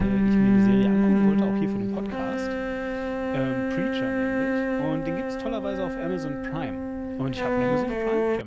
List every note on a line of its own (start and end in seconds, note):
0.00 2.10 G3
2.11 7.36 C4
7.36 7.89 B3
7.89 8.41 A3